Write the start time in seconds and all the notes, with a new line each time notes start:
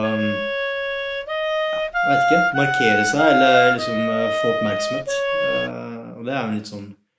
0.01 C#5
1.26 D#5
1.93 F5
2.53 F#5
3.17 F5
3.77 D#5
5.06 C#5